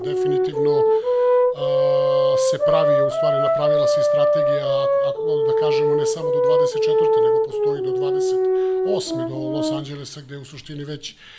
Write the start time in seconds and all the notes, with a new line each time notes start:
0.00 F#4
0.52 A4
1.03 B4
1.57 C5
2.59 D5
3.11 E5
3.62 D5
4.62 C#5
5.15 A4
6.20 B4
6.71 A4
7.49 G#4
7.75 F#4
9.06 E4
9.32 D#4